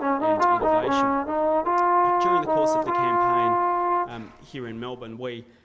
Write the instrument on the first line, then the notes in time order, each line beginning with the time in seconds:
trombone
0.00 C#4
0.20 D#4
0.39 F4
0.62 D#4
0.85 C#4
1.26 D#4
1.65 F4
2.45 D#4
2.86 F4